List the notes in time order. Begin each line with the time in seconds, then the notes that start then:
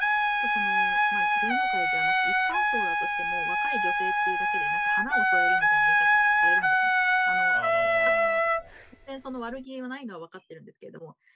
0.00 G#5
1.50 F#5
2.52 G#5
5.10 F#5
5.60 G#5
6.61 F#5
7.62 E5